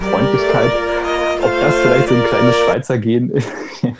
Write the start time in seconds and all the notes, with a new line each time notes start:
0.00 G3 G4 A#4 D5
0.37 A3
0.69 A#3 F4
1.03 D#5
1.38 A3 C5 F5
2.06 A#3 A#4 D5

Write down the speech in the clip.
Freundlichkeit. Ob das vielleicht so ein kleines Schweizer Gen